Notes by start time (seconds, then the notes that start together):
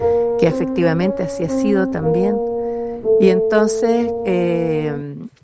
0.00 A#3
0.49 C4
0.99 C#4
1.47 C4
2.02 A#3
3.03 A3
4.00 A#3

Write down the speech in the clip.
que efectivamente así ha sido también. Y entonces eh,